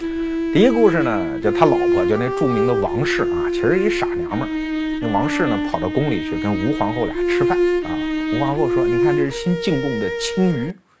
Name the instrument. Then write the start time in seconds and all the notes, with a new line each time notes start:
viola
0.00 E4
1.42 F4
2.14 G4
2.86 F4
4.29 D#4
5.01 D4
5.72 D#4
7.14 F4
7.82 D#4
8.55 F4
9.30 A#4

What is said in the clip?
第一个故事呢，就他老婆，就那著名的王氏啊，其实一傻娘们儿。那王氏呢，跑到宫里去跟吴皇后俩吃饭啊。吴皇后说：“你看，这是新进贡的青鱼。”